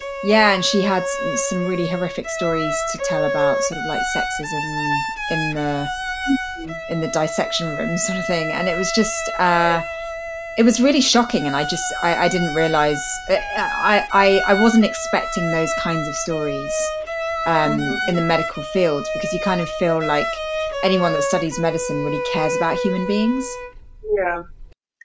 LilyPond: \new Staff \with { instrumentName = "violin" } { \time 4/4 \tempo 4 = 81 cis''2. e''4 | cis''4 fis''4 a''4 gis''8 fis''8~ | fis''4 e''2.~ | e''2. fis''4~ |
fis''2 gis''4 fis''4 | e''2 dis''4 e''4 | fis''8 e''8 dis''2 e''8 dis''8 | cis''4 b'2. | }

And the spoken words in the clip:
yeah, and she had some really horrific stories to tell about sort of like sexism in the mm. in the dissection room sort of thing, and it was just. Uh, it was really shocking and i just i, I didn't realize uh, I, I i wasn't expecting those kinds of stories um, mm-hmm. in the medical field because you kind of feel like anyone that studies medicine really cares about human beings. Yeah.